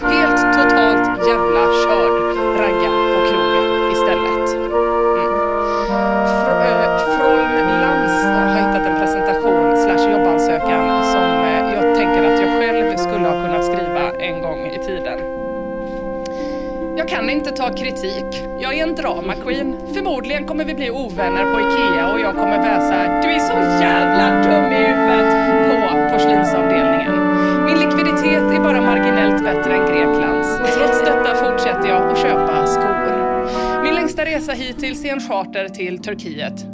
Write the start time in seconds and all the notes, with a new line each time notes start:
0.00 A#2 D4 F4 A#4
1.16 A#3 F4 A#4 D5
2.34 A3 C5
4.69 A#3 A#4 D5
5.30 G#3
5.86 G3 A#3 D#5
6.47 F3
7.04 D#3 D#4 G5
7.62 F3
8.20 G3
8.83 D#3
9.41 A#3 D4 F5
10.58 A3 C4 C5
11.75 A#3 D4 A#4
12.64 D#4
12.92 F3 F4 C5
14.09 C4 E4 G5
21.16 C#4 A#4
22.31 D4 A4 F5
23.52 F3 D4
24.11 G3
24.68 A3 C#4 E5
25.88 D3 D4 F#5
26.45 C#4 E5
27.02 F#3 D4 D5
28.21 G3 B4
28.82 G4
29.40 D3 F#4 A4
30.58 D#3 B3 B4
31.75 E3 G4
32.33 E4
32.92 B2 F#4
33.52 D#4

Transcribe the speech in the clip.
Helt totalt jävla körd. Ragga på krogen istället. Mm. Fr- äh, eh, Frolm Lans har hittat en presentation slash jobbansökan som eh, jag tänker att jag själv skulle ha kunnat skriva en gång i tiden. Jag kan inte ta kritik. Jag är en drama queen. Förmodligen kommer vi bli ovänner på Ikea och jag kommer väsa “Du är så jävla dum i huvudet” på porslinsavdelningen. Min likviditet är bara marginellt bättre än Greklands. Trots detta fortsätter jag att köpa skor. Min längsta resa hittills är en charter till Turkiet.